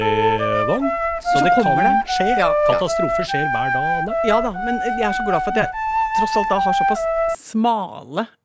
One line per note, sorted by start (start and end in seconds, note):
0.00 0.38 A4
0.38 0.79 D5
0.81 1.21 E5
1.24 1.62 F5
1.62 2.03 G5
2.06 2.41 F#5
2.41 2.82 D5
2.86 3.27 E5
3.27 4.07 G5
4.07 4.48 E5
4.52 5.72 F#5
5.72 6.54 A5
6.54 6.94 G5
6.94 7.35 E5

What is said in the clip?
i vogn. Så, Så det kan det. skje. Ja, ja. Katastrofer skjer hver dag, Anne. Ja da, men jeg er så glad for at jeg tross alt da har såpass smale